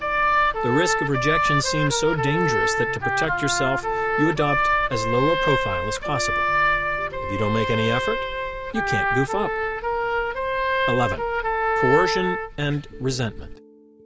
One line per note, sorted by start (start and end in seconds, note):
0.00 0.54 D5
0.54 1.09 A4
1.13 1.64 D5
1.64 1.90 C5
1.90 2.17 A#4
2.17 2.99 A4
3.01 3.27 G4
3.27 3.81 F4
3.83 4.35 A4
4.35 4.90 D5
4.90 5.99 C5
6.01 7.10 D5
7.11 8.73 C5
8.73 9.27 G4
9.27 9.82 A4
9.82 10.34 A#4
10.34 11.16 C5
11.17 11.43 A#4
11.43 12.52 A4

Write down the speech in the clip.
The risk of rejection seems so dangerous that to protect yourself, you adopt as low a profile as possible. If you don't make any effort, you can't goof up. 11. Coercion and resentment.